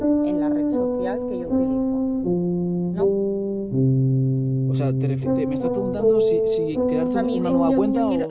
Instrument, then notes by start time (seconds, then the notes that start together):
tuba
0.00 D4
0.72 B3
1.50 C4
2.23 F3
2.97 G3
3.71 C3
5.25 C4
5.60 B3
5.98 A3
6.75 B3
7.47 C4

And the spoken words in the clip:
en la red social que yo utilizo. ¿No? O sea, te me estás preguntando si, si O crearte sea, una nueva yo- cuenta yo quiero- o